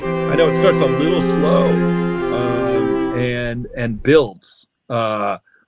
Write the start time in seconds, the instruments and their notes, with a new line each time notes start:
0.00 cello E3, viola C4, violin G4 C5
1.10 cello F3, violin G#4
1.66 violin F4
2.17 cello C3, violin G4
2.72 violin E4